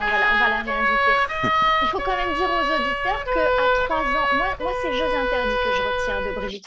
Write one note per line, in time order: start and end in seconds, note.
0.00 0.63 G#4
0.66 1.28 C#5
1.28 1.93 D#5
1.98 3.25 C#5
3.25 3.89 B4
3.89 4.54 C#5
4.59 6.51 B4